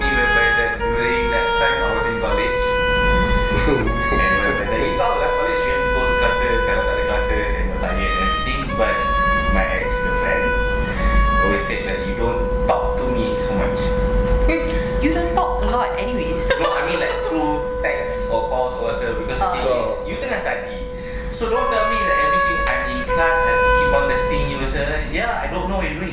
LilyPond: \new Staff \with { instrumentName = "oboe" } { \time 4/4 \tempo 4 = 78 gis'4 ais'2 b'4~ | b'4 cis''4 b'2~ | b'2~ b'16 dis''4 cis''8.~ | cis''8. b'4. cis''4 b'8.~ |
b'1~ | b'1~ | b'1 | cis''2 b'2 | }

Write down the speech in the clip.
that time I was in college, and whereby that you tahu lah college you have to go to classes, kalau tak ada classes and you're tired and everything. But my ex girlfriend always said that you don't talk to me so much. You don't talk a lot anyways. No, I mean like through text or calls or whatever because the Ah. thing is you tengah study. So don't tell me that every single I'm in class I have to keep on testing you. So yeah, I don't know what you're doing.